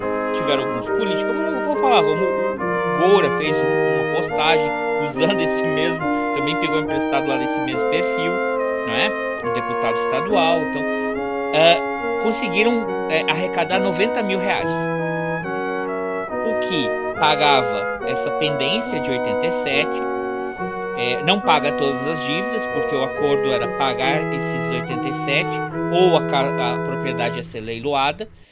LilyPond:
<<
  \new Staff \with { instrumentName = "trumpet" } { \time 4/4 \tempo 4 = 70 gis'4 ais'4 c''4 d''4 | dis''4 f''4 dis''4 f''4 | g''4 f''4 dis''4 cis''4 | dis''4 f''2 fis''4~ |
fis''4 gis''4 fis''8 e''8 dis''4 | f''4 fis''2.~ | fis''4 dis''2. | e''4 fis''4 b'2 | }
  \new Staff \with { instrumentName = "horn" } { \time 4/4 dis'2 gis'8 c''8 ais'8 gis'8 | g'8. gis'16 ais'4 g'4 ais'4~ | ais'4 c''2 ais'4~ | ais'8 gis'4. ais'2 |
b'2 ais'4 fis'4 | b'4 cis''4 b'4 fis'4 | ais'4 b'2.~ | b'4. a'8 gis'2 | }
  \new Staff \with { instrumentName = "trombone" } { \time 4/4 c'4 dis'2 f'4 | ais4 d'4 dis'4 f'4 | dis'8 d'8 c'2 f'4 | dis'4 cis'2. |
dis'4 e'8 dis'8 cis'4 dis'4 | gis'4 fis'8 e'8 dis'4 cis'4 | fis'2. gis'4~ | gis'4 fis'4 e'2 | }
  \new Staff \with { instrumentName = "tuba" } { \time 4/4 gis4 g4 gis8 g8 f4 | dis4 ais4 c'4 d'4 | dis'4 a2 ais4 | c'4 cis'4 ais4 fis4 |
b4 e4 fis4 b8 ais8 | gis4 ais4 b4 ais4 | fis4 b4. ais8 gis8 fis8 | e4 dis4 e2 | }
>>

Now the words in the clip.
tiveram alguns políticos. Eu vou, falar, como o, o Goura fez uma postagem usando esse mesmo, também pegou emprestado lá desse mesmo perfil, não é? Um deputado estadual. Então, uh, conseguiram uh, arrecadar 90 mil reais. O que pagava essa pendência de 87. É, não paga todas as dívidas, porque o acordo era pagar esses 87 ou a, a propriedade ia ser leiloada,